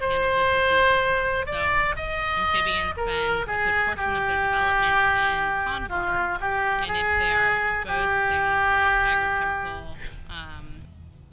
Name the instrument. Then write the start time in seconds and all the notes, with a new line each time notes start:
oboe
0.00 C5
1.46 D5
1.95 D#5
2.96 A#4
3.46 G#4
3.96 G4
5.89 F4
6.40 G4
6.87 G#4
7.87 G4